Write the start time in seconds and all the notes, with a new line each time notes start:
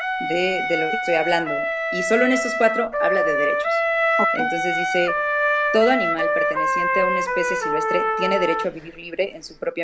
0.00 F#5
1.45 E5
2.92 D5
3.63 E5
4.36 F#5
5.07 D5
5.80 E5
6.18 D5
6.55 C5
7.26 B4
7.61 A4